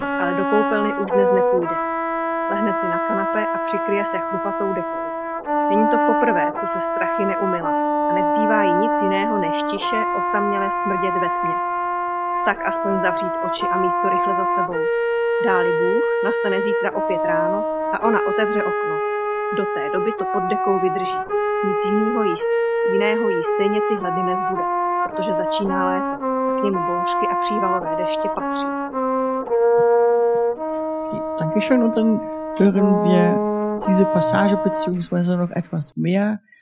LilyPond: \new Staff \with { instrumentName = "trombone" } { \time 4/4 \tempo 4 = 55 cis'4 b8 e'2~ e'8~ | e'4 d'4 e'4 d'4~ | d'4 f'2~ f'8 e'8~ | e'8 f'4 ais'2 dis'8~ |
dis'8 gis'2 fis'4 gis'8~ | gis'8 ais'4 gis'8 fis'8 f'8 dis'8 cis'8 | c'8 f'4 dis'8 cis'8 c'8 ais4 | dis'2 gis4 dis'4 | }